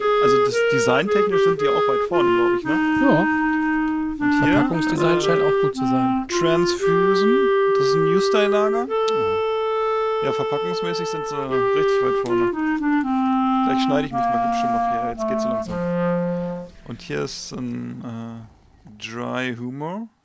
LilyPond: \new Staff \with { instrumentName = "clarinet" } { \time 4/4 \tempo 4 = 115 gis'4 ais'4 gis'8 g'8 gis'4 | f'4 dis'2. | d'4 dis'8 f'8 g'4 c'4 | f'4 g'2.~ |
g'4 a'2.~ | a'2 g'4. f'8 | dis'8 d'8 c'2 ais4~ | ais4 a4 f2 | }